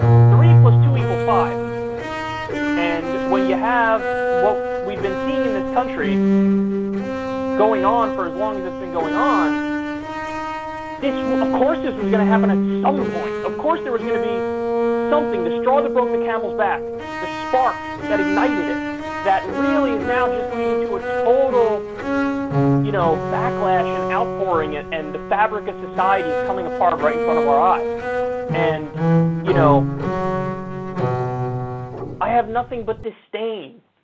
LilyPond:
\new Staff \with { instrumentName = "double bass" } { \time 4/4 \tempo 4 = 60 ais,4 ais4 dis'8 d'8 c'4 | b4 c'4 g4 c'4~ | c'4 d'4 dis'4 c'4 | g4 gis4 ais2~ |
ais4 dis'4 d'4 dis'8 cis'8 | b8 ais8 b8 gis8 cis'8 cis8 fis4~ | fis2 b4 ais4 | b8 dis8 e8 cis8 fis4 b,4 | }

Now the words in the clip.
3 plus 2 equals 5. And when you have what we've been seeing in this country going on for as long as it's been going on, this of course this was going to happen at some point. Of course there was going to be something, the straw that broke the camel's back, the spark that ignited it, that really is now just leading to a total, you know, backlash and outpouring, and, and the fabric of society is coming apart right in front of our eyes. And, you know, I have nothing but disdain